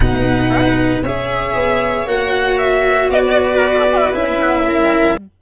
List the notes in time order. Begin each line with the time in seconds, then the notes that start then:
0.00 B2 D#4 B4 F#5
1.03 C#4 G#4 C#5 E5
1.55 B3
2.06 A#3 F#4 F#5
2.58 E5
3.09 B3 B4 D5
4.13 C#4 E4 E5
4.67 A#4